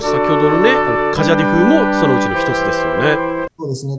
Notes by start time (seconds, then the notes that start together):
0.00 D3 F#4 A4 D5
1.14 G3 D4 G4 B4
2.31 E3 E4 C5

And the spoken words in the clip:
先ほどのねあのカジャディ風もそのうちの一つですよね。そうですね。